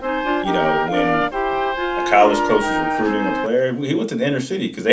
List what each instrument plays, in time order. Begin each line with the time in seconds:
0.00 bassoon C4, clarinet D#4, oboe C5, flute G#5
0.24 bassoon D4, clarinet F4
0.44 bassoon D#4, clarinet G4, oboe A#4, flute G5
0.87 bassoon D4, clarinet A#4, oboe D5, flute F5
1.30 bassoon E4, clarinet G4, oboe C5, flute G5
1.74 clarinet F4, bassoon F4, flute G#5
2.16 bassoon D4, oboe A#4, flute A#5
2.61 bassoon D#4, clarinet D#4, flute G5
3.03 bassoon C4, oboe C5, flute G#5